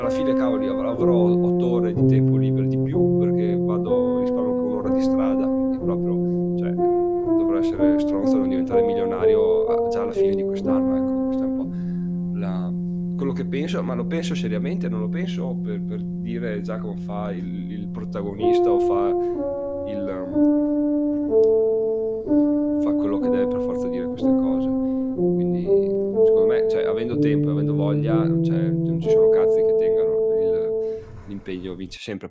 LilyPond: \new Staff \with { instrumentName = "tuba" } { \time 4/4 \tempo 4 = 62 c'4 f4 c4 f4 | b4 c'4 f4 f'8 e'8 | d'8 c'8 ais8 a8 ais8 g8 c'4 | f1~ |
f2. f'4 | cis'4 d'4 a4 d'4 | b4 c'4 f8 g8 a4 | d4 e4 a2 | }